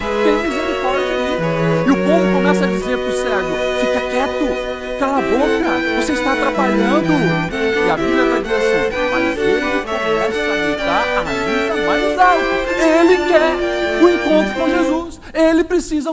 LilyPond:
<<
  \new Staff \with { instrumentName = "violin" } { \time 4/4 \tempo 4 = 128 e''2 dis''4 cis''4~ | cis''2 dis''2~ | dis''2. e''8 fis''8 | g''4 fis''4 e''8 fis''8 g''4 |
fis''4 e''4 fis''4 g''4 | fis''4 e''4 fis''4 g''4 | a''8 g''8 fis''4 g''4 a''4~ | a''4 g''2. | }
  \new Staff \with { instrumentName = "violin" } { \time 4/4 b'4 cis''4. b'4. | ais'2 b'2~ | b'2. g'8 a'8 | b'1 |
a'4 g'4 c''4 b'4 | a'8 b'8 cis''4 d''2 | e''4 d''4 c''2 | d''2. c''4 | }
  \new Staff \with { instrumentName = "viola" } { \time 4/4 gis'4 fis'2 gis'4 | fis'1~ | fis'2. e'4~ | e'4 dis'4 e'4. d'8 |
c'8 d'8 e'4 a'4 d'8 e'8 | fis'8 g'8 a'2 b'4 | a'2 g'4 f'4~ | f'2. e'4 | }
  \new Staff \with { instrumentName = "cello" } { \time 4/4 gis4 ais4 b4 e4 | fis2 b2~ | b2. c'4 | b8 a8 b8 a8 g4 e4 |
a8 b8 c'8 b8 a4 b8 cis'8 | d'4 a4 d'4 cis'8 b8 | cis'4 d'4 e'4 f'8 e'8 | d'8 c'8 ais8 a8 ais8 g8 c'4 | }
>>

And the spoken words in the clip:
tem misericórdia de mim. E o povo começa a dizer para o cego: fica quieto, cala a boca, você está atrapalhando. E a Bíblia vai dizer assim: mas ele começa a gritar ainda mais alto. Ele quer o encontro com Jesus. Ele precisa